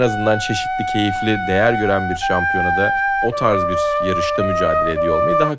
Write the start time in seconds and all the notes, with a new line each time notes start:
0.00 F#5
2.20 G5
3.30 D5
4.38 D#5
4.95 D5